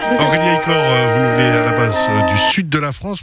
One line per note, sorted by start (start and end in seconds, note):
0.00 0.63 D#4
0.00 1.28 D#4
0.00 0.65 A#4
0.00 1.90 G5
0.65 1.90 A#4
0.65 2.52 D#5
1.29 1.89 D4
1.89 2.52 C4
1.89 2.52 D#4
1.89 2.52 A5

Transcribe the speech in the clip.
Aurélia Icor, euh, vous nous venez à la base euh, du sud de la France,